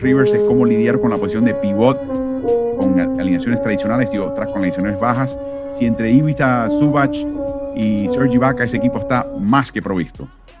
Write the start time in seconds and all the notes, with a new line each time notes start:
0.01 G#3
1.39 C#4
2.07 C4
2.44 A#3
2.76 C4
3.49 C#4
6.63 D4
7.34 C#4
8.03 B3
8.73 C#4